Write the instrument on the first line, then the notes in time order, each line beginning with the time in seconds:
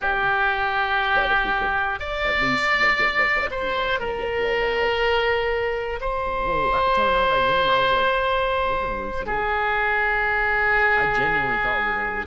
oboe
0.01 G4
1.99 D5
3.50 C5
4.00 A#4
6.00 C5
9.25 G#4